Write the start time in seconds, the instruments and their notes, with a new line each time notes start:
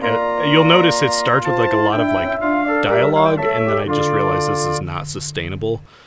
0.00 tuba A#3, trombone F4, horn D5, trumpet A#5
1.43 tuba F4, horn C5, trumpet A5
1.69 tuba E4
1.91 tuba D4, trombone E4, horn E5, trumpet G5
2.21 tuba C#4
2.40 tuba D4, trombone F4, trumpet F5
2.64 trombone A4, horn D5
2.87 tuba G3, trombone A#4, trumpet E5
3.14 trombone E4, horn C#5, trumpet F5
3.25 horn D5, trumpet G5
3.36 tuba A3, trombone A4, horn C#5, trumpet E5
3.66 trombone G4
3.84 tuba D3, trombone F4, horn A4, trumpet D5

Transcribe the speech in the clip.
Uh, you'll notice it starts with like a lot of like dialogue, and then I just realized this is not sustainable.